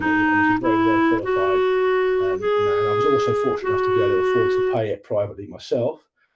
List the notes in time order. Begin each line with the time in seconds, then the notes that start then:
0.00 D#4
0.60 E4
1.22 F#4
2.38 G#4
3.62 F#4